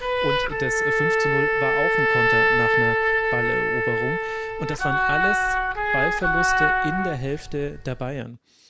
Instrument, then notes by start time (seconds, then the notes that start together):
oboe
0.00 B4
0.50 A4
4.78 F#4
5.75 G#4
6.21 F#4